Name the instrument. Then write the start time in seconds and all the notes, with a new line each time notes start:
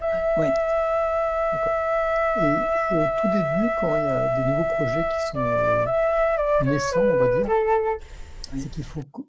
flute
0.00 E5
5.34 D5
5.85 E5
6.37 D5
6.65 C#5
6.92 B4
7.47 A4